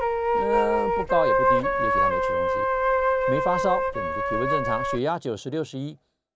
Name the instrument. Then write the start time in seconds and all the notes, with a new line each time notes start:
flute
0.00 A#4
1.09 C5
1.62 C#5
2.10 C5
3.93 C#5